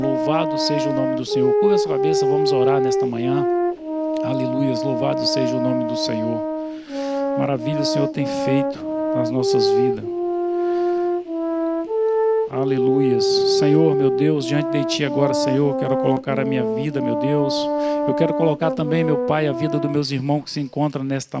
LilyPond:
\new Staff \with { instrumentName = "horn" } { \time 4/4 \tempo 4 = 96 dis'2 gis'4 g'4~ | g'4 f'4 dis'2~ | dis'2. cis'4 | dis'4 cis'4 dis'4 g'4 |
f'2 e'4 a'4 | g'2. e'4 | d'4 c'4 a4 d'4~ | d'4.~ d'16 c'16 b4 e'4 | }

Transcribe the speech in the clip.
Louvado seja o nome do Senhor. Curva a sua cabeça, vamos orar nesta manhã. Aleluias, louvado seja o nome do Senhor. Maravilha o Senhor tem feito nas nossas vidas. Aleluias. Senhor, meu Deus, diante de Ti agora, Senhor, quero colocar a minha vida, meu Deus. Eu quero colocar também, meu Pai, a vida dos meus irmãos que se encontram nesta